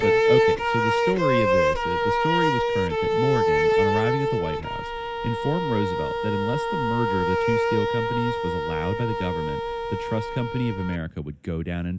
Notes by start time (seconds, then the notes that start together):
0.00 A4
0.57 A#4
1.17 C5
1.75 A#4
2.89 A4
4.62 A#4